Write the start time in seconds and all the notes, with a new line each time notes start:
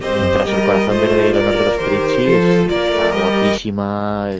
0.00 C4 G4 C5 D#5
0.45 G3 A#4
0.88 A3 F4 C5
1.32 A#3 A#4 D5
1.77 D#3 G4 C5
2.25 F3 F4 A4
2.69 A#3 A#4 D5
2.91 A3
3.12 G3 G4 D#5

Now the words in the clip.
Eh, tras el corazón verde y el honor de los Pritchie está guapísima.